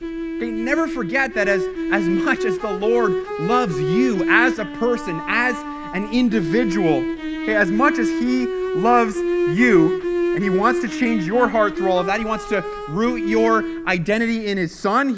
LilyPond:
\new Staff \with { instrumentName = "viola" } { \time 4/4 \tempo 4 = 138 e'2. fis'4 | e'4. fis'8 gis'8 fis'4 gis'8~ | gis'8 fis'4 e'4 d'4.~ | d'2~ d'8 e'4.~ |
e'8 dis'4 e'4. fis'4~ | fis'4 f'4 fis'4 f'4 | fis'8 f'8 dis'4 cis'8 dis'8 f'8 g'8 | gis'2 e'2 | }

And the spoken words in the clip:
Okay, never forget that as, as much as the Lord loves you as a person, as an individual, okay, as much as He loves you, and He wants to change your heart through all of that, He wants to root your identity in His Son.